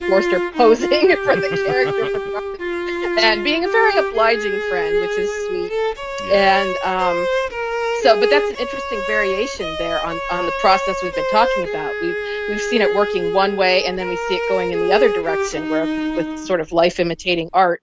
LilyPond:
\new Staff \with { instrumentName = "violin" } { \time 4/4 \tempo 4 = 116 f'4 dis'8 f'8 g'2~ | g'4 f'2 g'4 | gis'2. a'8 cis''8~ | cis''4. c''4 ais'4 gis'8~ |
gis'8 cis''2 dis''4 cis''8~ | cis''4. c''4 gis'4.~ | gis'2. ais'4~ | ais'8 gis'4 g'8 dis'2 | }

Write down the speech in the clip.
Forster posing for the character for the artist and being a very obliging friend, which is sweet. yeah. And um, so, but that's an interesting variation there on on the process we've been talking about. We've we've seen it working one way, and then we see it going in the other direction, where with sort of life imitating art.